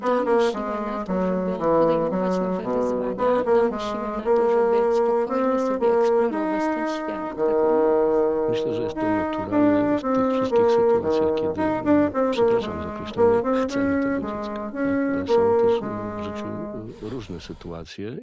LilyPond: \new Staff \with { instrumentName = "bassoon" } { \time 4/4 \tempo 4 = 114 b8 ais8 gis4 fis4 e4 | fis4 b,4 b8 ais8 gis4 | ais2 c'4 ais4 | dis'2 dis2~ |
dis4 dis'4 d'4 c'4 | ais4 dis4 dis'8 d'8 c'8 ais8 | gis4 ais8 c'8 cis'4 gis4 | cis'4 ais4 gis2 | }